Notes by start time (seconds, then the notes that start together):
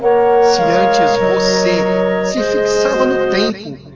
0.00 A#3 A#4 C#5 F#5
0.58 G#3 F5
1.18 F#3 D#5
2.35 G#3 G#4 C5
2.92 F#4